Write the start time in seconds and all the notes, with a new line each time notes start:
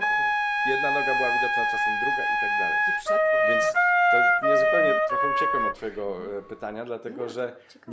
0.00 G#5
3.06 D#5
3.74 F5
4.42 D#5
5.09 C#5